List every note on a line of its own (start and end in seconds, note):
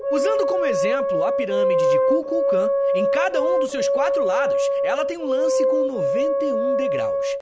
0.00 1.48 C#5
1.48 2.22 C5
2.22 3.31 C#5
3.31 3.68 C5
3.69 5.17 C#5
5.19 5.92 C5
5.92 7.40 C#5